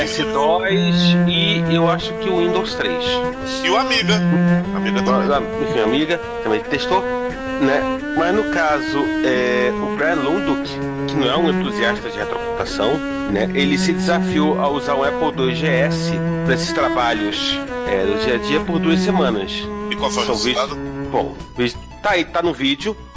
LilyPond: \new Staff \with { instrumentName = "cello" } { \time 4/4 \tempo 4 = 90 a4 f4 e4 a4 | b4 c'4 f4 g4 | a4 ais4 b4 c'4 | d'4 dis'4 gis4 cis'4 |
cis4 fis8 gis8 ais4 cis'4 | fis2 b4 e4~ | e4 e'8 dis'8 cis'8 b8 a8 gis8 | fis4 gis2 cis4 | }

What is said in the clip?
MS2 e eu acho que o Windows 3. E o Amiga. Amiga também. Ah, Enfim, amiga também testou, né? Mas no caso, é, o Brian Lunduk, que não é um entusiasta de retrocomputação, né? Ele se desafiou a usar um Apple II GS para esses trabalhos é, do dia a dia por duas semanas. E qual foi o São resultado? Bom, tá aí, tá no vídeo,